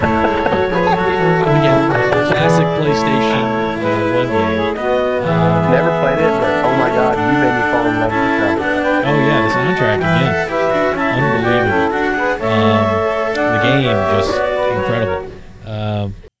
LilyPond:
<<
  \new Staff \with { instrumentName = "clarinet" } { \time 4/4 \tempo 4 = 126 cis''2. e''4 | d''2 cis''2 | b'4 cis''4 dis''4 e''4~ | e''2. fis''4~ |
fis''8 g''8 a''4 fis''8 g''8 a''4~ | a''4 g''8 fis''8 e''4 a''4 | g''4 fis''4 e''2 | fis''4 e''4 d''4 cis''4 | }
  \new Staff \with { instrumentName = "saxophone" } { \time 4/4 a'4. b'8 a'2~ | a'8 gis'16 fis'16 gis'4 a'2 | b'4 a'8 gis'8 fis'4 gis'4~ | gis'4 a'2.~ |
a'2~ a'8 b'8 cis''4~ | cis''8 dis''8 e''4 b'4 e''8 cis''8 | d''8 a'4 b'8 cis''2 | d''4 cis''4. b'4 ais'8 | }
  \new Staff \with { instrumentName = "cello" } { \time 4/4 e'4 fis'8 gis'8 fis'4 e'4 | fis'8 d'8 b8 e'2~ e'8~ | e'2 b2~ | b4 cis'8 d'8 e'8 cis'8 d'4~ |
d'4 e'4 d'4 e'4 | fis'4 b'8 a'8 g'8 fis'8 e'8 fis'8~ | fis'8 e'8 fis'8 gis'8 a'2~ | a'4 g'4 fis'2 | }
  \new Staff \with { instrumentName = "double bass" } { \time 4/4 a8 gis8 fis8 f8 fis8 e8 d8 cis8 | b,4 e4 a2 | gis4 a4 b4 e4~ | e4 a8 b8 cis'8 a8 d'4~ |
d'4 cis'4 b4 a4 | fis4 e4 e'8 d'8 cis'8 a8 | b8 cis'8 d'4 a2 | d'8 cis'8 b8 ais8 b4 fis4 | }
>>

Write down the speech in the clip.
right. Again, classic PlayStation uh, One game. Um, Never played it, but oh my god, you made me fall in love with the soundtrack. Oh yeah, the soundtrack again, unbelievable. Um, the game just incredible. Um,